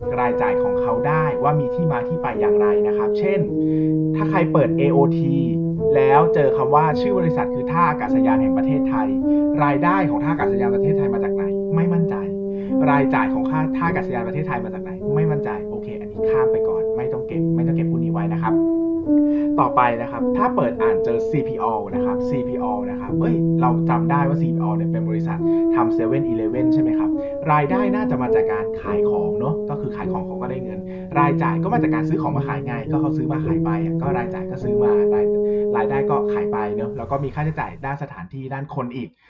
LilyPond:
\new Staff \with { instrumentName = "tuba" } { \time 4/4 \tempo 4 = 52 b2 gis4 dis4 | e4 a4 b4 c'4 | d'4 g2 c'4 | fis4 gis4 a4 e4 |
e'8 d'8 cis'8 b8 a4 b4 | e2 e'4 dis'8 cis'8 | b8 a8 gis4 fis4 e8 dis8 | cis8 dis8 e8 fis8 gis2 | }